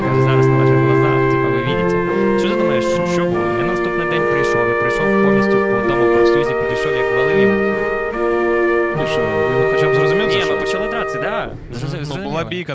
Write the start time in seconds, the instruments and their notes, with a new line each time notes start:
0.00 double bass C3, viola E4, horn G4, trumpet C5
1.65 double bass F3, viola F4, horn A4
2.07 double bass G3, horn A#4
2.49 double bass A3, horn C5
2.93 double bass F3
3.32 double bass A#3, horn A#4, trumpet D5
4.17 double bass G#3
4.99 double bass G3, viola G4
5.82 double bass A#3, viola F4
6.44 viola G4, trumpet D#5
6.67 double bass D#4
7.31 double bass G3
7.72 double bass G#3
8.11 double bass A#3, viola F4, trumpet D5
8.94 double bass D#3, viola G4, trumpet D#5